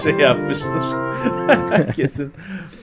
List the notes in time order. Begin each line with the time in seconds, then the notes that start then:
0.00 E3 G3 G4 C5
0.28 D3 F4 A#4
0.59 C3 C4 E4 A4
0.91 A#4
1.19 F3 F4 A4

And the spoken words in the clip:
şey yapmıştır. Kesin